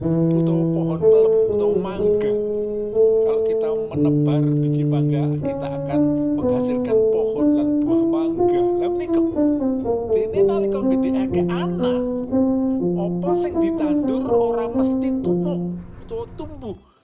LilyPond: \new Staff \with { instrumentName = "tuba" } { \time 4/4 \tempo 4 = 122 e2 a4 gis8 fis8 | gis2 a2 | d2. cis'4 | d'4 b4 a4 d'4 |
e'4 f'4. e'8 d'8 c'8 | ais8 a8 g4 c'4 f4 | b4 c'4 f4 f'8 e'8 | d'8 c'8 ais4 c'4 f4 | }